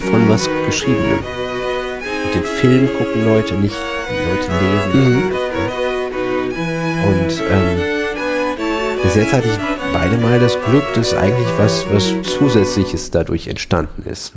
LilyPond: <<
  \new Staff \with { instrumentName = "violin" } { \time 4/4 \tempo 4 = 147 ais'4 b'4 cis''4 dis''4~ | dis''4 gis''4 e''4 cis''4~ | cis''4 fis''2 e''4 | fis''4 dis''8 cis''8 dis''4 b'4 |
gis''2 e''4 fis''4 | gis''4 a''4 gis''4 fis''8 e''8 | fis''4 d''4 e''4 d''8 cis''8~ | cis''2 b'2 | }
  \new Staff \with { instrumentName = "violin" } { \time 4/4 fis'2 gis'8 ais'8 b'4~ | b'4 gis'2.~ | gis'4 cis''4 b'4 cis''4~ | cis''8 ais'8 b'8 ais'8 b'4 fis'4 |
b'2 a'2 | b'4 cis''4 d''8 e''8 a'8 b'8 | cis''4 b'4 cis''4 b'4~ | b'4 ais'4 fis'2 | }
  \new Staff \with { instrumentName = "viola" } { \time 4/4 cis'4 dis'4 e'4 fis'4~ | fis'4 dis'4 e'2~ | e'2 dis'4 gis'4 | fis'4. e'8 fis'4 dis'4 |
e'2. d'4~ | d'4 e'8 fis'4 e'8 d'4 | cis'4 fis'4 g'8 fis'4. | g'4 fis'8 e'8 d'2 | }
  \new Staff \with { instrumentName = "cello" } { \time 4/4 fis4 dis4 cis4 b,4 | b4 c'4 cis'2~ | cis'4 ais4 b2 | ais8 fis8 b2 b,4 |
e2 cis'4 d'4 | b4 a4 b8 cis'8 d'8 cis'8 | b8 ais8 b4. ais8 b4 | e4 fis4 b,2 | }
>>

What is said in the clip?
von was Geschriebenem. Und den Film gucken Leute nicht, Leute lesen das Buch. Ne? Und ähm, bis jetzt hatte ich beide Mal das Glück, dass eigentlich was, was Zusätzliches dadurch entstanden ist.